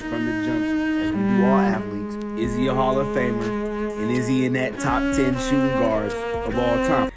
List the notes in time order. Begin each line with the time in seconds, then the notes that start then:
0.00 D#4
1.13 G3
1.76 G#3
4.77 C#4
5.33 C4
5.91 A#3
6.52 C4